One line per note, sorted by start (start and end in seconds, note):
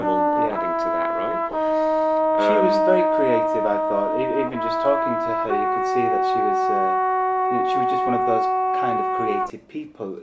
0.00 0.50 D4
0.54 1.51 E4
1.51 4.51 D#4
4.52 5.49 E4
5.49 9.49 F#4